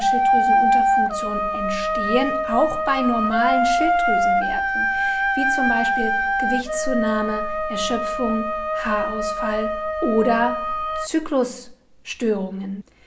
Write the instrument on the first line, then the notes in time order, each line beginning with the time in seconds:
flute
0.00 G5
1.09 D#5
3.30 F5
4.40 G5
6.65 D#5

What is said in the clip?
Schilddrüsenunterfunktion entstehen, auch bei normalen Schilddrüsenwerten, wie zum Beispiel Gewichtszunahme, Erschöpfung, Haarausfall oder Zyklusstörungen.